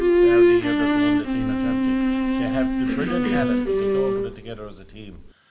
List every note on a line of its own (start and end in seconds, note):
0.00 0.61 F4
0.62 1.23 D4
1.24 3.06 C4
3.06 3.65 B3
3.65 4.27 G3